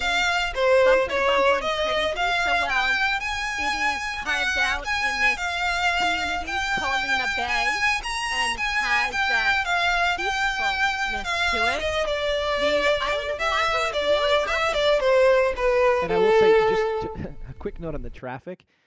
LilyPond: \new Staff \with { instrumentName = "violin" } { \time 4/4 \tempo 4 = 112 f''4 c''4 cis''4 dis''4 | f''4 g''4 gis''2 | fis''4 gis''4 f''2 | g''2 gis''4 ais''4 |
gis''4 g''4 f''4 g''4~ | g''4 f''4 dis''8 d''4.~ | d''4 e''4 d''4 e''8 d''8 | c''4 b'4 a'2 | }